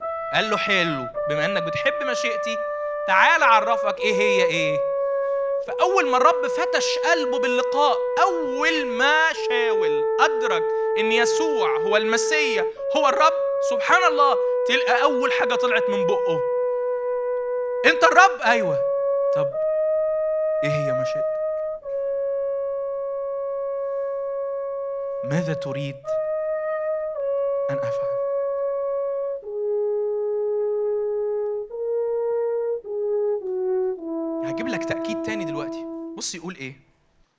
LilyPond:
\new Staff \with { instrumentName = "horn" } { \time 4/4 \tempo 4 = 53 e''4 d''2 cis''8 b'8 | cis''4 b'2.~ | b'16 a'2. cis''8.~ | cis''16 b'2.~ b'8.~ |
b'16 cis''4 dis''2 cis''8.~ | cis''2. dis''4 | cis''2 gis'2 | ais'4 gis'8 fis'8 e'2 | }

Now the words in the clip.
قال له حلو بما إنك بتحب مشيئتي تعال أعرفك إيه هي إيه؟ فأول ما الرب فتش قلبه باللقاء أول ما شاول أدرك إن يسوع هو المسيا هو الرب سبحان الله تلقى أول حاجة طلعت من بقه. أنت الرب؟ أيوه. طب إيه هي مشيئتك؟ ماذا تريد أن أفعل؟ هجيب لك تأكيد تاني دلوقتي. بص يقول إيه؟